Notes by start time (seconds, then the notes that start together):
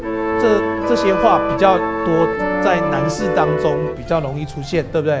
0.00 A3 E4 A4 C#5
0.78 G#3 B4 D5
1.56 A3 A4 C#5
2.34 F#3 D4 D5
2.74 E4
3.14 D3 F#4 B4